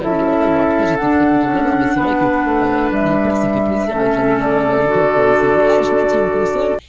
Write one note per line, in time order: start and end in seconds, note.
0.00 0.99 C#4
0.00 0.97 E4
0.00 1.95 A4
0.00 0.97 E5
0.97 1.46 D4
0.97 3.90 D4
0.97 2.90 F#5
1.46 1.94 C#4
1.95 2.44 B3
1.95 3.86 B4
2.44 2.90 A3
2.90 3.87 G3
2.90 4.38 E5
3.86 4.83 A3
3.86 4.87 C#4
3.86 6.77 A4
4.38 6.79 D5
4.83 6.77 D3
4.83 6.79 F#4